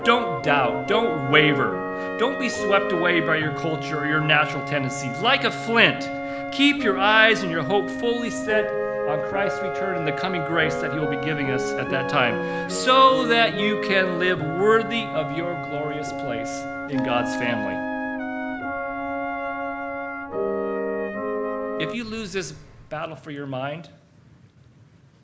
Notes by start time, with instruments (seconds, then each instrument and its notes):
0.00 tuba C#4, trombone F4, horn A#4, trumpet F5
0.42 tuba C4, trombone D#4, horn A4
0.83 trombone C#4, horn A#4
0.90 tuba A#3
1.28 tuba G#3
1.68 tuba F#3, trumpet D#5
2.56 tuba G#3, trombone C4, horn G#4
3.39 tuba C#3, trombone C#4, trumpet F5
5.95 tuba C#4
6.78 tuba C4, trombone D#4, trumpet D#5
8.46 tuba G#3, trombone G#4, horn C5
9.31 tuba C#4, horn C#5, trumpet F5
10.61 tuba B3
10.99 tuba A#3, trombone C#4, trumpet F#5
11.42 tuba G#3
11.84 tuba F#3, horn B4, trumpet G#5
12.28 tuba F3
12.68 tuba F#3, horn A#4, trumpet D#5
13.10 tuba D#3
13.51 tuba G#3, trombone C4, horn G#4
14.37 tuba C#3, trombone C#4, trumpet F5
16.08 tuba C#4
16.89 tuba C4, trombone D#4, trumpet G#5
18.18 trumpet F#5
18.59 trombone C#4, tuba C#4, trumpet F5
20.29 tuba G3, horn A#4, trumpet D#5
21.12 tuba G#3, trombone C4, horn G#4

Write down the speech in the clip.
Don't doubt. Don't waver. Don't be swept away by your culture or your natural tendencies. Like a flint, keep your eyes and your hope fully set on Christ's return and the coming grace that He will be giving us at that time, so that you can live worthy of your glorious place in God's family. If you lose this battle for your mind,